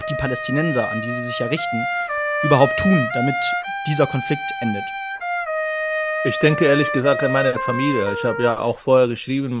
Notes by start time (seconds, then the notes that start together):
0.00 D#5
1.56 F5
2.08 D5
2.59 D#5
3.10 F5
3.63 G5
5.20 F5
5.46 D#5
6.49 D5
7.03 D#5
7.55 C5
8.05 A#4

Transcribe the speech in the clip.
die Palästinenser, an die Sie sich ja richten, überhaupt tun, damit dieser Konflikt endet? Ich denke ehrlich gesagt an meine Familie. Ich habe ja auch vorher geschrieben,